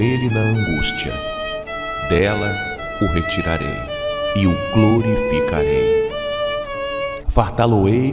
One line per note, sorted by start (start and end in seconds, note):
0.00 0.28 A#5
0.29 0.54 G#5
0.54 1.07 F#5
1.07 1.63 D#5
1.66 2.22 E5
2.22 2.77 F#5
2.77 3.87 E5
3.87 4.43 D5
4.43 4.98 C#5
5.00 5.55 B4
5.55 6.10 A4
6.10 6.64 D5
6.64 7.20 C#5